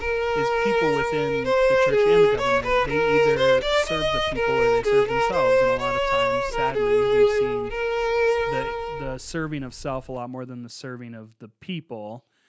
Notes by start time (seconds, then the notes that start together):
0.00 A#4
1.44 C5
1.91 G#4
2.38 C#5
2.63 B4
2.89 A#4
3.36 C5
3.61 D5
3.86 D#5
4.35 A#4
4.83 G#4
5.08 A#4
5.32 C5
5.79 C#5
6.51 A#4
6.73 G#4
7.69 A#4